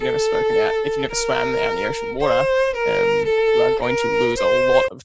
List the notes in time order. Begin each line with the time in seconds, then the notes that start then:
0.00 A4
1.09 A#4
2.20 C5
2.73 A#4
3.25 A4
3.82 A#4
4.36 C5